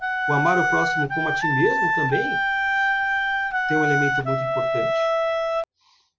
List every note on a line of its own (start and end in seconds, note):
0.00 1.06 F#5
1.09 1.40 G5
1.40 2.10 A5
2.10 3.52 G5
3.52 4.22 F#5
4.24 5.64 E5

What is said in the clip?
o amar o próximo como a ti mesmo também tem um elemento muito importante.